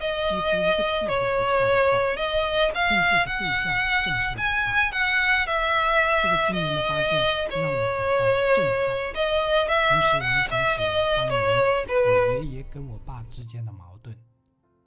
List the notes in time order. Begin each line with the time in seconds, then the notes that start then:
0.00 D#5
1.08 C#5
2.16 D#5
2.74 F5
3.26 F#5
4.37 G#5
4.92 F#5
5.46 E5
6.52 D#5
7.50 C#5
9.14 D#5
9.68 E5
10.20 F#5
10.50 E5
10.78 D#5
11.30 C#5
11.88 B4